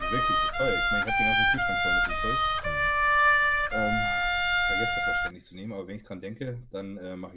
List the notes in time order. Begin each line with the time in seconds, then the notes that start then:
0.00 D#5
0.52 F5
1.07 G5
1.57 F5
2.08 D#5
2.63 D5
3.70 F5